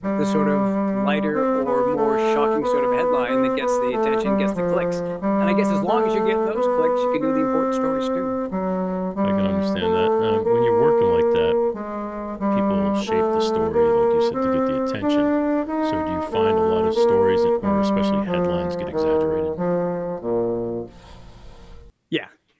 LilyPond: \new Staff \with { instrumentName = "bassoon" } { \time 4/4 \tempo 4 = 92 g2 c'8 b8 a4 | b4 c'8 b8 a8 g8 f4 | g4 a4 b4 c'4~ | c'4 fis4 g4 a4 |
ais2 gis4 g4 | a4 ais4 c'4 d'4 | dis'4 a4 ais4 g4 | f4 dis4 f4 ais,4 | }